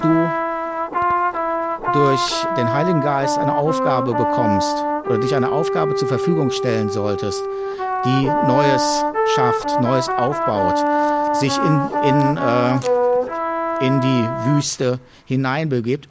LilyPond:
\new Staff \with { instrumentName = "trombone" } { \time 4/4 \tempo 4 = 131 e'2 f'4 e'4 | f'4 e'2 d'4 | c'4 d'2 g'4~ | g'1~ |
g'4 fis'4 d'2 | a'4 d'8 e'8 fis'8 e'8 d'4~ | d'4 cis'4 d'4 cis'4 | b4 e'2. | }